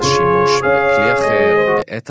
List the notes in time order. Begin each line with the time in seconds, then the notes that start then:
0.00 C#3 F4 G#4 C#5
0.60 C#4 G#4 C#5 F5
1.21 G#3 D#5
1.54 C5
1.67 F#4